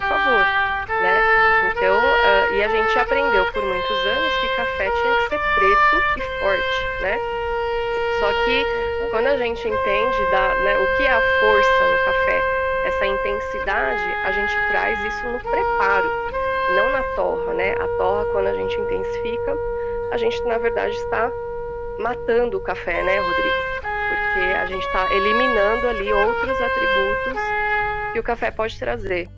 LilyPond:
\new Staff \with { instrumentName = "oboe" } { \time 4/4 \tempo 4 = 68 g'4 a'4 ais'4 a'8 ais'8 | c''4. ais'8 d''4 c''4 | ais'2. c''4~ | c''2.~ c''8 gis'8~ |
gis'4. ais'4 c''4 ais'8~ | ais'1~ | ais'2 c''4 gis'4 | cis''4. c''16 ais'16 c''4 gis'4 | }